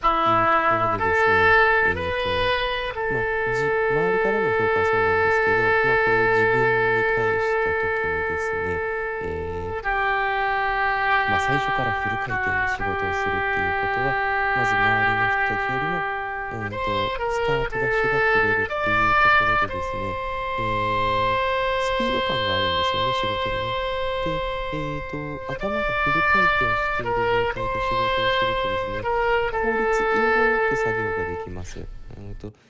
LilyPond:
\new Staff \with { instrumentName = "oboe" } { \time 4/4 \tempo 4 = 61 e'4 a'4 b'4 a'4~ | a'1~ | a'2 g'2~ | g'8 fis'8 g'2.~ |
g'4 c''8 ais'8 a'4 d''4 | c''1~ | c''2 d''4. ais'8 | c''4. ais'8 a'2 | }